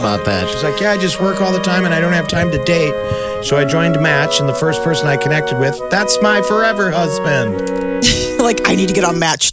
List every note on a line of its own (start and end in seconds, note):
0.00 1.14 G#3
0.00 1.13 G#4
0.00 1.13 C5
0.00 3.46 D#5
1.13 2.31 G3
1.13 2.28 A#4
1.13 2.29 C#5
2.31 3.45 G#3
2.31 4.62 G#4
2.31 3.46 C5
3.45 4.02 C#4
3.45 5.76 C#5
3.45 4.62 E5
4.04 4.62 B3
4.62 5.78 A#3
4.62 7.49 F#4
4.62 5.77 F#5
5.76 6.92 B3
5.76 6.91 B4
5.76 6.92 D#5
6.91 8.07 F#3
6.91 8.06 A#4
6.91 7.49 C#5
7.49 8.05 C#4
7.49 9.21 B4
8.05 9.21 B2
8.05 9.20 D#4
8.05 9.21 F#4